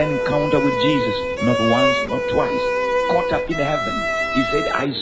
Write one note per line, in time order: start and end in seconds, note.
0.00 1.36 B4
1.36 2.06 C#5
2.08 3.47 B4
3.50 4.85 E5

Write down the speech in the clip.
an encounter with Jesus, not once, not twice, caught up in heaven. He said, I